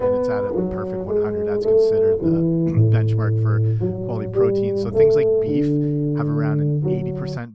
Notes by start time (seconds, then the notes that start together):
0.00 B3
0.56 F#3
1.08 G#3
1.63 A3
2.21 E3
2.74 A2
3.80 F#3
4.33 G3
4.93 A3
5.47 D3
6.83 F#3